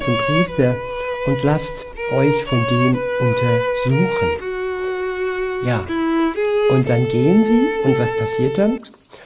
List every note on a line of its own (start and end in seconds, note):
0.00 0.47 C#5
0.47 1.93 B4
1.96 2.44 A#4
2.46 2.93 C#5
2.93 3.89 B4
3.89 4.38 A#4
4.39 5.86 F#4
5.88 6.35 E4
6.35 6.83 G#4
6.84 8.78 A4